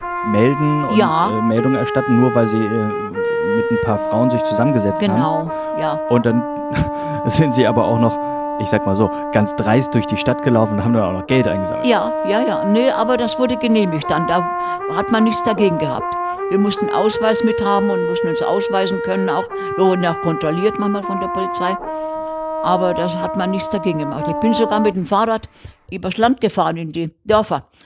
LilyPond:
\new Staff \with { instrumentName = "trombone" } { \time 4/4 \tempo 4 = 77 f'2 gis'2 | ais'4 dis'4. d'8 dis'4 | d'1~ | d'2~ d'8 dis'4.~ |
dis'2 f'4 g'8 f'8 | dis'8 f'8 g'8 gis'8 ais'2~ | ais'4 g'2 f'4 | dis'2. d'4 | }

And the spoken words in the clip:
melden und Ja. äh, Meldungen erstatten, nur weil sie äh, mit ein paar Frauen sich zusammengesetzt haben. Genau, ja. Und dann sind sie aber auch noch, ich sag mal so, ganz dreist durch die Stadt gelaufen und haben dann auch noch Geld eingesammelt. Ja, ja, ja. Nee, aber das wurde genehmigt dann. Da hat man nichts dagegen gehabt. Wir mussten Ausweis mit haben und mussten uns ausweisen können auch. Wir wurden auch kontrolliert manchmal von der Polizei. Aber das hat man nichts dagegen gemacht. Ich bin sogar mit dem Fahrrad übers Land gefahren in die Dörfer